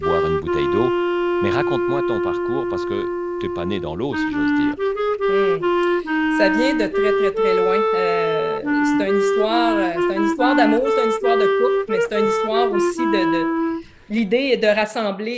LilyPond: \new Staff \with { instrumentName = "clarinet" } { \time 4/4 \tempo 4 = 139 g'4 f'2.~ | f'1~ | f'4. dis'8 d'4 g'8 gis'8 | g'4 f'4 dis'2 |
g'4 a'2. | d'4 g'4 e'4 f'8 e'8 | d'4 a'4 g'4. a'16 ais'16 | a'4 g'8 f'8 e'2 | }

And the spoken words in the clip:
boire une bouteille d'eau. Mais raconte-moi ton parcours parce que tu n'es pas né dans l'eau, si j'ose dire. Hmm. Ça vient de très, très, très loin. Euh, c'est une histoire, c'est une histoire d'amour, c'est une histoire de couple, mais c'est une histoire aussi de, l'idée de rassembler,